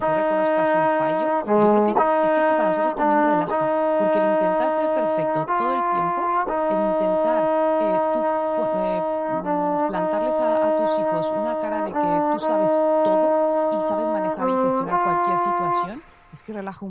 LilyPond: \new Staff \with { instrumentName = "trombone" } { \time 4/4 \tempo 4 = 121 dis'2. gis4 | dis'2 d'4 dis'4~ | dis'2. f'4~ | f'4 dis'2.~ |
dis'2. d'4 | dis'1 | d'4 dis'2.~ | dis'4 c'4 f'2 | }